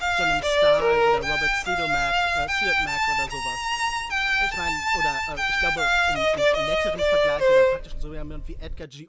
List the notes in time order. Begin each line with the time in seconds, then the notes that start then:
0.00 F5
0.42 D5
0.80 A#4
1.22 G5
1.65 F5
2.47 G5
2.87 A5
3.30 A#5
4.10 G5
4.51 A5
5.36 G5
5.77 F5
6.15 D#5
6.37 D5
6.54 D#5
6.98 D5
7.38 C5